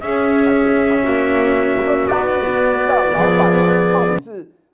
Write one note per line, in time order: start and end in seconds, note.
0.00 1.05 C#4
0.00 2.11 C#4
0.00 1.03 G#4
0.00 2.07 E5
1.03 2.10 A#3
1.03 3.13 F#4
2.07 3.16 B3
2.07 4.19 B3
2.07 4.17 D5
3.15 4.19 F3
3.15 4.19 G#4